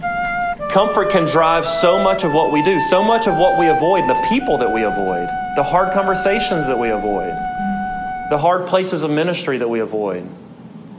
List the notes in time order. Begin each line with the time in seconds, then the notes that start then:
0.01 F5
0.59 D5
1.64 E5
2.19 A5
3.28 G5
3.81 A5
4.38 F#5